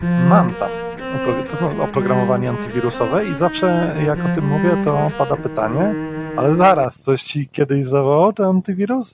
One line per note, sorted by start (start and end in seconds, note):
0.01 0.49 F3
0.49 0.98 A#3
0.99 1.46 C4
1.46 1.70 A#3
1.71 1.93 G#3
1.93 2.42 G3
2.46 2.70 G#3
2.70 2.92 A#3
2.92 3.17 C4
3.20 3.41 C#4
3.41 3.90 D#4
3.90 4.15 D#3
4.15 4.39 F3
4.39 4.88 G3
4.88 5.09 G#3
5.09 5.34 A#3
5.36 6.83 D#3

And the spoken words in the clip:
Mam tam to oprogramowanie antywirusowe i zawsze jak o tym mówię, to pada pytanie, ale zaraz, coś ci kiedyś zawołał ten antywirus?